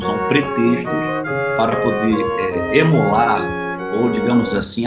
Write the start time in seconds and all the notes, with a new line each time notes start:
0.00 F#3 F#4 A#4 C#5
0.43 C#4 G#4
0.64 F3
0.84 D#3 F#4 A#4 D#5
1.05 C5
1.23 C#3 G#4 C#5 F5
1.67 G#3 C5 D#5
1.90 F#4
2.09 A#3 F4 A#4 C#5
2.50 C4 D#4 G#4 D#5
2.92 C#4 F5
3.14 F#5
3.35 F3 G#5
3.77 F#3 A#4 F#5
4.03 G#3
4.20 A#3
4.42 B3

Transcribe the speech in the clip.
são pretextos para poder é, emular ou, digamos assim,